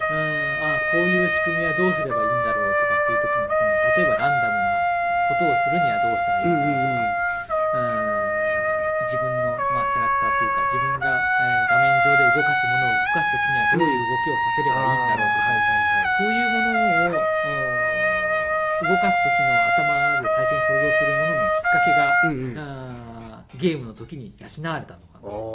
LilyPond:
\new Staff \with { instrumentName = "trumpet" } { \time 4/4 \tempo 4 = 86 dis''2. d''4~ | d''4 dis''4 f''2~ | f''2~ f''8. dis''4~ dis''16~ | dis''4.~ dis''16 cis''2 fis''16~ |
fis''8. f''4 fis''4 gis''4 ais''16~ | ais''4.~ ais''16 gis''4~ gis''16 fis''4 | f''8 dis''2~ dis''8 f''4~ | f''4 dis''2 f''4 | }